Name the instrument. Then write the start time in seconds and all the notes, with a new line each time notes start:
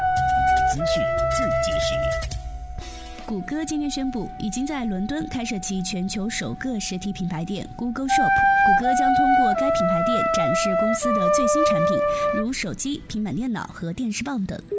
flute
0.00 F#5
0.78 E5
2.23 F#5
8.07 G5
8.81 F#5
9.54 E5
11.00 D5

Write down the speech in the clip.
资讯最及时。谷歌今天宣布，已经在伦敦开设其全球首个实体品牌店 Google Shop。谷歌将通过该品牌店展示公司的最新产品，如手机、平板电脑和电视棒等。